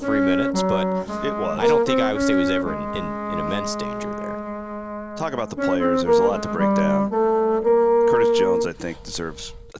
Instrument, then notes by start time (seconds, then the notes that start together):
bassoon
0.00 C#4
0.52 F#3
1.07 G#3
1.59 A#3
1.85 C4
2.12 C#4
2.64 G#3
5.56 C#4
5.78 C4
6.06 A#3
6.31 G#3
6.57 G3
7.10 A3
7.63 A#3